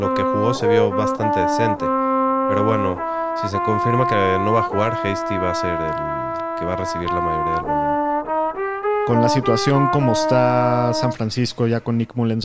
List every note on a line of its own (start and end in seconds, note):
0.00 0.59 C4
0.60 0.89 A#3
0.89 1.18 C4
1.20 1.78 D4
1.78 2.95 C4
2.97 3.52 E4
3.52 4.70 F4
4.72 7.05 E4
7.05 7.63 F4
7.66 8.24 D4
8.25 8.55 D#4
8.55 8.82 G4
8.82 9.11 G#4
9.11 9.41 D4
9.43 9.72 G4
9.73 9.99 F4
9.99 11.17 D#4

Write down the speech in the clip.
lo que jugó se vio bastante decente. Pero bueno, si se confirma que no va a jugar, Hasty va a ser el que va a recibir la mayoría del volumen. Con la situación como está San Francisco, ya con Nick Mullens